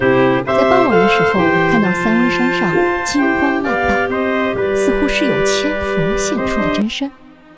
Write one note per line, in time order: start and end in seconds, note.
0.00 0.42 C3
0.00 0.44 E4
0.00 0.45 G4
0.00 0.44 C5
0.45 0.88 C4
0.45 0.90 G4
0.45 3.63 C5
0.45 0.89 E5
0.88 1.34 A3
0.88 1.36 A4
0.88 1.35 F5
1.36 1.80 E3
1.36 1.82 G4
1.36 1.81 G5
1.80 2.71 F3
1.80 3.18 F4
1.80 3.17 A5
2.75 3.19 F4
3.17 3.65 E4
3.17 6.82 G4
3.17 3.62 G5
3.63 4.08 B3
3.63 4.09 D5
3.63 4.09 F5
4.08 4.53 C4
4.08 4.56 C5
4.08 4.56 D#5
4.53 6.35 G3
4.53 6.36 B4
4.53 6.36 D5
6.36 6.57 C4
6.36 6.82 C5
6.36 6.82 D#5
6.57 6.80 D4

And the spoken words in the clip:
在傍晚的时候，看到三危山上金光万道，似乎是有千佛现出了真身。